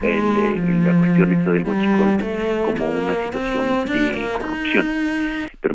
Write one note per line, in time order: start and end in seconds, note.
0.00 0.55 G#3
0.55 1.64 F3
1.64 2.19 G3
2.21 2.76 A3
2.77 3.32 A#3
3.32 3.87 C4
3.87 4.13 D4
4.13 4.40 A#3
4.40 5.48 D#4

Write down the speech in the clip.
el, eh, la cuestión esta del huachicol como una situación de corrupción, pero